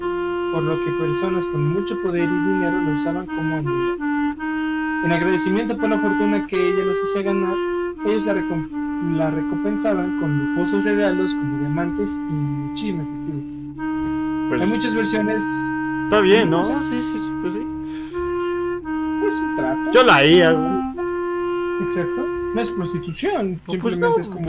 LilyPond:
\new Staff \with { instrumentName = "clarinet" } { \time 4/4 \tempo 4 = 83 f'2. d'4~ | d'8 dis'8 f'8 d'8 dis'2 | d'4 g'4 f'4 dis'4 | d'1~ |
d'2. dis'4~ | dis'1~ | dis'4 f'4 dis'2 | c'4 f'2. | }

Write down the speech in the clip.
por lo que personas con mucho poder y dinero la usaban como amuleto. En agradecimiento por la fortuna que ella los hacía ganar, ellos la, recompensaban con lujosos regalos como diamantes y muchísimo efectivo. Pues, Hay muchas versiones. Está bien, ¿no? Sí, sí, sí, pues sí. Es un trato. Yo la haría, güey. Exacto. No es prostitución, pues simplemente es como.